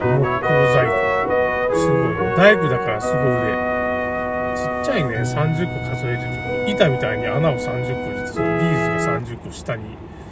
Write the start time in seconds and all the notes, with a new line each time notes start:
0.00 B2 D#4 F#4 B4
0.22 E4 C#5
0.41 B3 F#4 B4 D#5
0.84 A#3 C#5 E5
1.24 B3 B4 D#5
1.68 E3 G#4 C#5
2.15 F#3 F#4 A#4
2.99 B3 B4 D#5
5.13 B2 D#4 F#5
6.45 B3
8.34 E3 G#4 E5